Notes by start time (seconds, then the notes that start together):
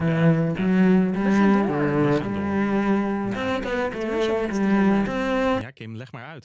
0.00 E3
0.58 F#3
1.15 G3
1.68 D3
2.21 G3
3.34 C4
3.63 B3
3.93 A3
4.49 G3
5.06 C4